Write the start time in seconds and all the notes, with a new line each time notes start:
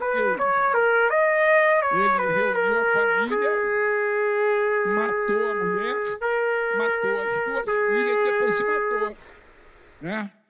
0.00 B4
0.38 C#5
0.74 A#4
1.10 D#5
1.82 C#5
2.18 B4
2.54 A#4
3.30 G#4
6.21 A#4
7.67 G#4